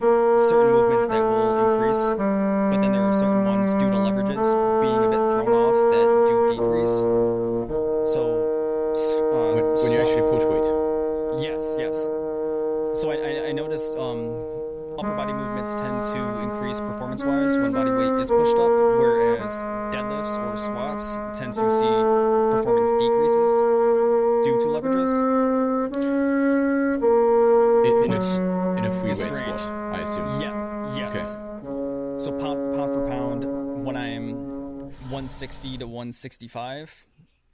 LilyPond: \new Staff \with { instrumentName = "bassoon" } { \time 4/4 \tempo 4 = 55 ais4 a4 g2 | a4 ais4 ais,4 dis4~ | dis1~ | dis4.~ dis16 gis2 cis'16~ |
cis'16 c'8 ais4 gis2 a16~ | a8. ais2 c'4 cis'16~ | cis'8. ais4 fis4 gis4~ gis16~ | gis4 cis2. | }